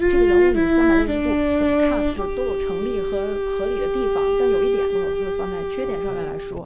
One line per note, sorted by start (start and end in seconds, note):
0.00 0.55 F4
0.55 1.07 E4
1.07 2.16 D4
2.17 6.53 G4